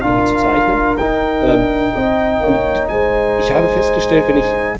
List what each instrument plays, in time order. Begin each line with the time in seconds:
0.00 tuba D4, trombone F4, horn A#4, trumpet F5
0.97 trombone D#4, tuba D#4, trumpet G5
1.45 tuba D4
1.94 tuba C4, horn D#5
2.40 tuba A#3, horn C#5
2.88 tuba G#3, horn C5, trumpet G#5